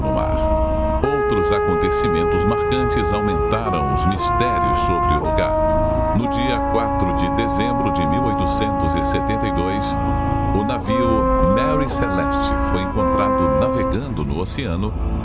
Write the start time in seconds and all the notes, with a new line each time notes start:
0.00 D#4
1.02 G#4
3.64 F#4
4.17 F4
5.22 D#4
6.18 C#4
10.86 C4
11.91 C#4
12.94 C4